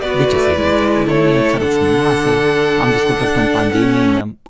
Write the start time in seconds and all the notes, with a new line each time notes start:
0.00 B3 F#4 B4 D5
0.29 A3
0.55 G#3 E4
1.07 A3 A4 C#5
1.59 D3 D4 F#5
3.18 D4
3.72 C#4